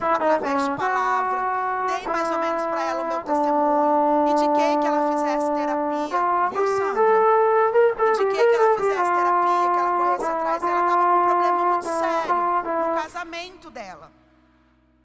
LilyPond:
\new Staff \with { instrumentName = "trombone" } { \time 4/4 \tempo 4 = 147 e'8 dis'8 cis'4 fis'2~ | fis'4 e'2. | d'1~ | d'2. f'4 |
g'4 a'2 ais'8 a'8 | g'8 ais'8 a'8 g'8 f'2~ | f'4 e'4 f'2~ | f'4 e'4 f'4 e'4 | }